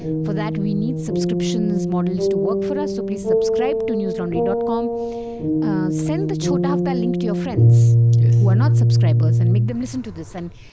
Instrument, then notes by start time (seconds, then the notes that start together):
tuba
0.00 D#3
1.10 F3
2.17 G3
3.24 A3
4.34 A#3
5.40 D#3
6.41 F3
7.55 A#2